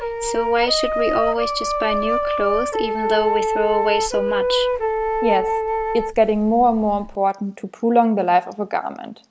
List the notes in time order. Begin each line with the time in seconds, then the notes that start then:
0.00 A#4
0.66 D#5
1.36 D5
2.72 A4
4.10 B4
4.79 A4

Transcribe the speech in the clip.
So, why should we always just buy new clothes even though we throw away so much? Yes, it's getting more and more important to prolong the life of a garment.